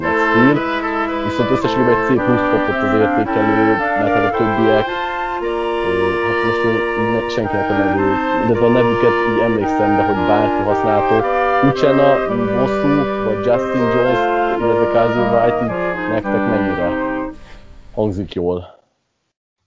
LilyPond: <<
  \new Staff \with { instrumentName = "flute" } { \time 4/4 \tempo 4 = 111 c''4 e''4. d''8 c''4 | d''4 e''8 f''8 g''4 f''4 | g''4 a''4 ais''2~ | ais''4.~ ais''16 g''4 a''4 ais''16~ |
ais''4.~ ais''16 g''4 gis''4 g''16~ | g''8. f''4 dis''4 d''4~ d''16~ | d''4 dis''4 f''4 d''4 | dis''4 d''8 c''8 b'4 c''4 | }
  \new Staff \with { instrumentName = "oboe" } { \time 4/4 a'4 b'8 a'8 b'4 a'4 | g'2 a'4. d''8 | c''2 d''2~ | d''4.~ d''16 ais'4 c''4 d''16~ |
d''4.~ d''16 ais'2~ ais'16~ | ais'16 c''8 d''4 c''4 b'4~ b'16~ | b'4 c''2 ais'4~ | ais'4 gis'4 g'2 | }
  \new Staff \with { instrumentName = "clarinet" } { \time 4/4 e'1 | d'4 c'8 d'8 e'4 d'8 ais'8 | a'8 g'8 f'2.~ | f'4.~ f'16 dis'2 f'16~ |
f'4.~ f'16 dis'4 f'4 g'16~ | g'1~ | g'2 f'2 | ais4 f'8 dis'8 d'4 dis'4 | }
  \new Staff \with { instrumentName = "bassoon" } { \time 4/4 a4 gis2 a4 | b4 c'4 cis'4 d'4 | e'4 f'4 ais2~ | ais4.~ ais16 dis'8 d'8 c'4 ais16~ |
ais4.~ ais16 dis'4 d'4 dis'16~ | dis'8. b4 c'4 g4~ g16~ | g4 c'8 ais8 a4 ais8 gis8 | g8 dis8 f4 g4 c4 | }
>>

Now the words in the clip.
nagy stíl. Viszont összességében egy C pluszt kapott az értékelő, mert hát a többiek, hát most én így ne, senkinek a nevé, illetve a nevüket így emlékszem, de hogy bárki használható, Uchena, Vosu, vagy Justin Jones, illetve Kazir White így nektek mennyire hangzik jól?